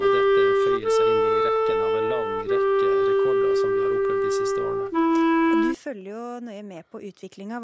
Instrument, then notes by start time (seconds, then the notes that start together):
clarinet
0.00 G4
0.82 A4
2.46 G4
4.92 E4